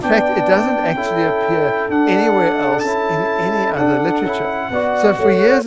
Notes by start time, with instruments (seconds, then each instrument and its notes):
0.00 tuba B3, trombone D4, horn D5, trumpet G5
0.94 tuba C#4, trombone E4, horn A4
1.89 tuba D4, trombone D4, trumpet F#5
2.79 tuba C#4, trumpet A5
2.86 trombone E4
3.75 trombone D4, tuba D4, trumpet F#5
4.22 tuba C#4, trombone E4
4.70 tuba B3, trombone F#4, horn D5
5.18 tuba A3, horn C#5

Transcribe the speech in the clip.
fact, it doesn't actually appear anywhere else in any other literature. So, for years